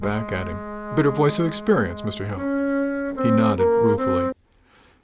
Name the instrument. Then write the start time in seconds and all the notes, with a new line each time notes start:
bassoon
0.01 G#3
2.35 C#4
3.15 C4
3.57 A#3
3.96 C4